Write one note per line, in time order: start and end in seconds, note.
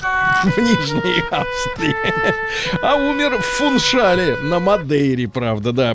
0.01 0.45 F#4
0.46 0.87 B4
0.87 1.31 A#4
1.32 1.76 B4
1.77 2.64 A4
2.64 4.84 B4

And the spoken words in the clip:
В Нижней Австрии. А умер в Фуншале на Мадейре, правда, да.